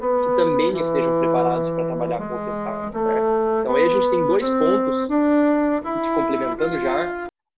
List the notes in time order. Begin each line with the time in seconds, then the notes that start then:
0.00 B3
0.72 E3
2.18 G#3
2.93 A3
3.66 B3
4.39 C4
5.08 D4
5.84 E4
6.58 F4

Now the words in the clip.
que também estejam preparados para trabalhar com Open Talent, né? Então aí a gente tem dois pontos te complementando já